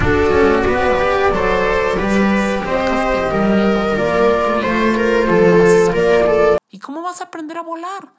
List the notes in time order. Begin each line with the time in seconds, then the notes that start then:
0.00 D4 F#4 A4 D5
0.31 C#4
0.66 B3 B4
0.98 G4
1.31 F#3 A4 C5
1.97 G3 G4 B4
2.64 C4 C5 D#5
3.31 G3 A#4
3.96 A#3 F4 D5
4.62 A3 C5
4.96 A#4
5.27 F3 A4
5.92 A#3 A#4 D5
6.26 A4